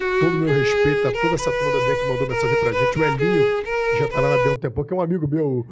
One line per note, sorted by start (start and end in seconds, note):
0.00 0.45 F#4
0.47 1.13 G#4
1.13 1.36 A#4
1.37 2.28 B4
2.29 2.72 A#4
2.72 2.94 B4
2.95 3.18 A#4
3.18 3.64 G#4
3.64 4.10 A#4
4.10 4.56 B4